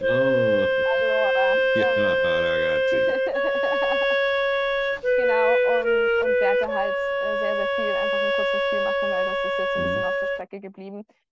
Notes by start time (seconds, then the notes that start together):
0.00 C5
3.32 C#5
5.02 B4
5.83 A#4
6.23 B4
6.67 C#5